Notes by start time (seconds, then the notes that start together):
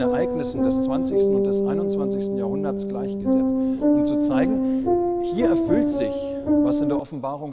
0.00 B3
0.57 C4
1.10 G3
3.24 C4
3.80 D4
4.30 C4
4.86 F4
5.40 E4
5.67 D4
5.91 C#4
6.46 D4